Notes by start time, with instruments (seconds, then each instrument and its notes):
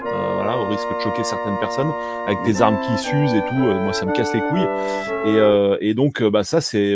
0.00 tuba A#3, trombone F4, horn D5, trumpet A#5
2.53 tuba C4, trombone E4, horn C5, trumpet A5
3.03 tuba B3, trombone D4, horn B4, trumpet G5
3.54 tuba C#4, trombone E4, horn A4
4.05 tuba D4, trombone D4, trumpet F#5
4.53 tuba G3, horn B4, trumpet E5
5.05 tuba A3, trombone C#4, horn A4
5.33 horn G4